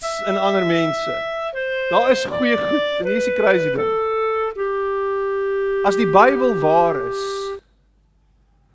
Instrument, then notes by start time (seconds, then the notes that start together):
clarinet
0.02 E5
1.53 C5
2.30 D5
3.03 B4
3.76 A4
4.55 G4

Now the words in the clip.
in ander mense. Daar is goeie goed en hier is die crazy ding. As die Bybel waar is,